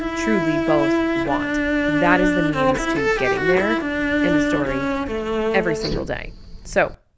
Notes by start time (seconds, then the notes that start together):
0.00 E4
1.28 D4
2.53 C4
2.78 E4
2.96 A4
3.17 G4
3.37 F#4
3.60 E4
3.80 D4
4.67 C#4
5.07 A3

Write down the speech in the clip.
truly both want. That is the means to getting there. End of story every single day. So,